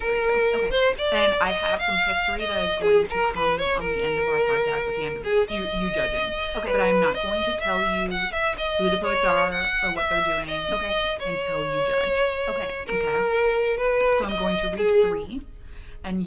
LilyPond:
\new Staff \with { instrumentName = "violin" } { \time 4/4 \tempo 4 = 126 ais'4. c''8 d''4 dis''8. f''16~ | f''4 dis''4 gis'8 ais'8 b'8 cis''8 | ais'2. gis'8 dis''8~ | dis''2 b'4 dis''4 |
e''4 fis''8 e''8 dis''4 cis''4 | fis''4 e''4 dis''4. cis''8~ | cis''2. ais'4~ | ais'4 b'4 dis''4 gis'4 | }